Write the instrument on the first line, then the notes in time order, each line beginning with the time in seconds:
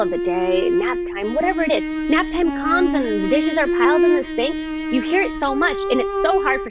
viola
0.00 F4
1.22 D#4
2.44 C#4
3.03 D#4
3.64 F4
4.22 D#4
5.46 G4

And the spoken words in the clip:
of the day, nap time, whatever it is. Nap time comes and the dishes are piled in the sink. You hear it so much. And it's so hard for